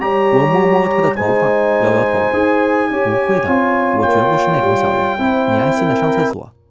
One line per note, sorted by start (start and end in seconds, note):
0.00 1.16 G3
0.00 1.15 G4
0.00 1.16 C#5
0.00 1.15 A#5
1.15 2.31 G#3
1.15 2.33 D#4
1.15 2.89 C5
1.15 4.02 G#5
2.32 2.90 D#4
2.32 2.90 G#4
2.90 3.46 C#4
2.90 3.47 G4
2.90 5.21 C#5
3.46 4.04 C4
3.46 5.18 F4
4.02 4.61 A#3
4.02 6.32 G5
4.61 5.18 G3
5.18 6.33 C4
5.18 6.33 E4
5.18 5.77 C5
5.77 6.33 A#4